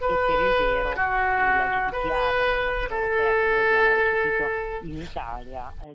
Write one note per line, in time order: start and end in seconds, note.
0.00 0.95 B4
0.95 1.92 F#4
1.92 2.89 B4
2.90 4.83 A4